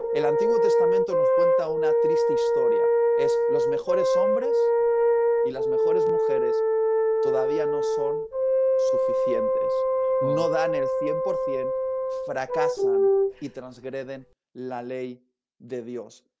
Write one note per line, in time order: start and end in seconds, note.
0.00 1.09 A#4
1.09 1.65 C5
1.65 3.86 A#4
3.86 4.41 C5
4.41 5.52 A#4
5.56 8.31 A4
8.31 12.47 C5
12.48 12.76 B4
12.77 13.33 G4